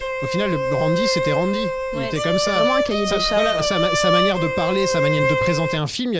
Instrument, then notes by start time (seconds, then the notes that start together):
violin
0.00 C5
2.15 D5
2.90 D#5
3.61 D5
4.34 C5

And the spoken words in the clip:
Au final, le Randy, c'était Randy. Il Ouais, était comme ça. vraiment un cahier Sa- des charges. voilà, sa, ma- sa manière de parler, sa manière de présenter un film, il y